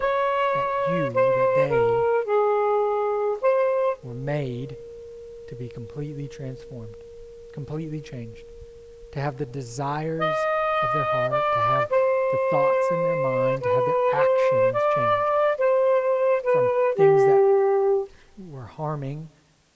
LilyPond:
\new Staff \with { instrumentName = "saxophone" } { \time 4/4 \tempo 4 = 106 cis''2 c''4 ais'4 | gis'2 c''4 ais'4~ | ais'1~ | ais'1~ |
ais'2 dis''2 | d''4 c''2. | b'4 c''4 d''4. c''8~ | c''4 b'4 g'2 | }